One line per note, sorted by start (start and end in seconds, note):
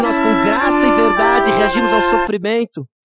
0.00 0.59 C#4
0.00 0.57 E4
0.00 0.59 E5
0.00 1.15 A5
0.60 1.15 D4
0.60 1.16 F4
0.60 1.43 D5
1.15 1.71 E4
1.15 1.70 G4
1.15 1.72 G5
1.43 2.27 C5
1.70 2.27 F4
1.70 2.27 A5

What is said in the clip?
nós com graça e verdade reagimos ao sofrimento,